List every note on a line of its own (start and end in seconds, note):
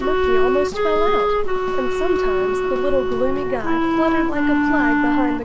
0.00 0.71 F#4
0.74 1.45 G#4
1.45 3.61 F#4
3.63 4.32 E4
4.32 5.40 D4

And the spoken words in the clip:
Murky almost fell out, and sometimes the little gloomy guy fluttered like a flag behind the